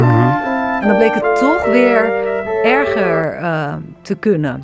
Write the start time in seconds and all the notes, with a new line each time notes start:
0.00 D4 F4 F5 A5
0.42 C4 E4
0.81 A#3 D4 D5 G5
1.20 A3 F4 F5
1.61 G3 A#4 E5
2.03 F5
2.25 E5
2.44 A3 A4 C#5
2.83 G4